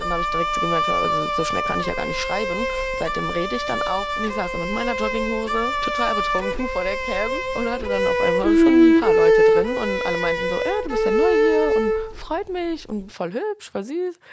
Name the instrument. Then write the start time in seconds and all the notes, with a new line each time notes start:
viola
0.00 D5
1.83 C5
3.05 D5
4.28 C5
5.47 D5
6.40 B4
6.58 C5
7.84 B4
8.43 E4
9.03 A4
9.64 B4
10.89 A4